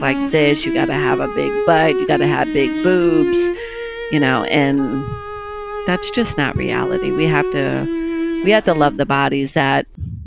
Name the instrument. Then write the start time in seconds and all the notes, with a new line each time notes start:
viola
0.00 C#4
0.31 D#4
0.63 E4
0.91 F#4
1.20 G#4
1.81 F#4
2.08 F4
2.40 D#4
2.99 F4
3.56 A#4
4.78 G#4
6.56 F#4
7.70 E4
8.65 D#4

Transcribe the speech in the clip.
like this you got to have a big butt you got to have big boobs you know and that's just not reality we have to we have to love the bodies that